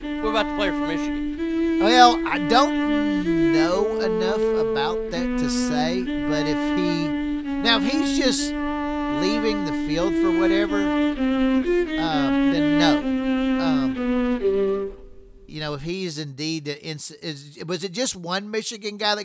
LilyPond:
\new Staff \with { instrumentName = "viola" } { \time 4/4 \tempo 4 = 129 d'2. e'4~ | e'4 d'2 e'4 | a2. b4~ | b4 d'2. |
cis'2 d'2~ | d'4. e'4. d'4 | c'4 f'8 dis'8 cis'4 d'4 | c'2 b4 g4 | }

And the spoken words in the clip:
What about the player from Michigan? Well, I don't know enough about that to say, but if he now if he's just leaving the field for whatever, um, then no. Um, you know, if he's indeed the ins- is was it just one Michigan guy that